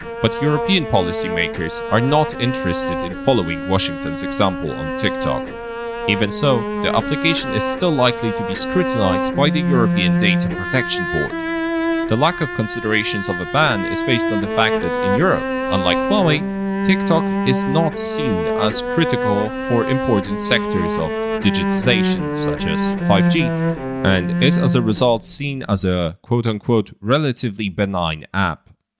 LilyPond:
\new Staff \with { instrumentName = "cello" } { \time 4/4 \tempo 4 = 77 ais4 a4 ais4 c'4 | cis'2 c'4 ais4 | gis4 cis'8 c'8 ais4 c'4 | f4. f'4 e'4 f'8~ |
f'4. e'4 a8 b8 c'8~ | c'8. c16 g2 a4 | b4 c'4 gis4 a8 g8 | fis8 d8 g8 f8 e8 c8 f4 | }